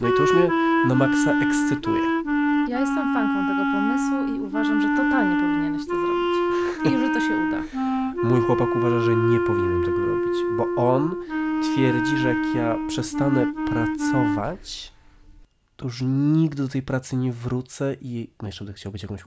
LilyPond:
\new Staff \with { instrumentName = "clarinet" } { \time 4/4 \tempo 4 = 133 fis'4 e'4 d'2 | e'4 d'4 cis'2~ | cis'2 d'2~ | d'4 f'2 dis'4~ |
dis'4 c'4 f'2~ | f'1~ | f'4 dis'2.~ | dis'4 d'4 dis'4 d'4 | }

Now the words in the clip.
No i to już mnie na maksa ekscytuje. Ja jestem fanką tego pomysłu i uważam, że totalnie powinieneś to zrobić. I że to się uda. Mój chłopak uważa, że nie powinienem tego robić, bo on twierdzi, że jak ja przestanę pracować, to już nigdy do tej pracy nie wrócę i no jeszcze będę chciał być jakąś